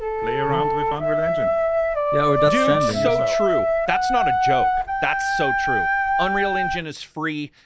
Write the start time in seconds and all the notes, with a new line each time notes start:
0.00 A4
0.99 E5
1.95 D5
2.93 E5
3.86 F#5
4.86 G5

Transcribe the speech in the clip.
Play around with Unreal Engine. Yeah, or Death Dude, Stranding. so yourself. true. That's not a joke. That's so true. Unreal Engine is free.